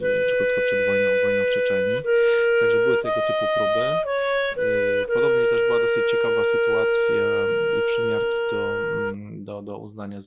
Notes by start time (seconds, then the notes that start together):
0.00 B4
2.03 A#4
3.03 D#5
4.04 C#5
4.56 B4
5.07 A#4